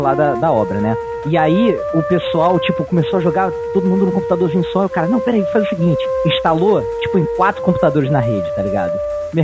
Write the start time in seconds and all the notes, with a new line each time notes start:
0.01 F4
0.44 A#4
1.33 C5
1.77 D5
2.21 C5
2.90 A#4
4.88 C5
5.34 D5
5.78 C5
6.44 A#4
7.53 C5
8.02 D5